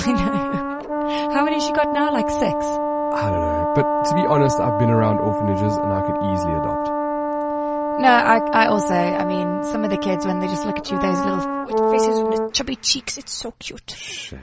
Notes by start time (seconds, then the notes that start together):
0.00 C#4
0.84 D4
10.84 C#4
11.67 A3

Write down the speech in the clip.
I know. How many has she got now? Like six. I don't know. But to be honest, I've been around orphanages and I could easily adopt. No, I, I also, I mean, some of the kids when they just look at you, those little faces and the chubby cheeks, it's so cute.